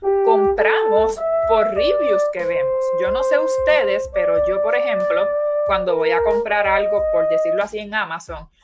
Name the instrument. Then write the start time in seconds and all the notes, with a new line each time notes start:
horn
0.02 G4
0.56 A4
1.17 E5
1.75 D5
2.36 C5
4.12 D5
5.88 A#4
6.48 D#5